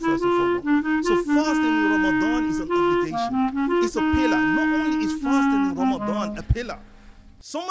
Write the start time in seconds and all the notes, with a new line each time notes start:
0.00 E4
0.18 F4
0.62 D4
0.81 D#4
1.03 F4
1.24 D4
1.42 D#4
2.66 F4
3.09 A#3
3.29 C4
3.52 C#4
3.67 F4
3.94 D#4
5.19 C#4
5.74 C4
5.94 G#3